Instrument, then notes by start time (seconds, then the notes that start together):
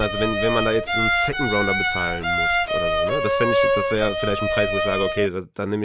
violin
0.00 D#5
0.86 F5
1.32 F#5
2.22 F5
2.67 D#5
3.09 C#5
3.97 D#5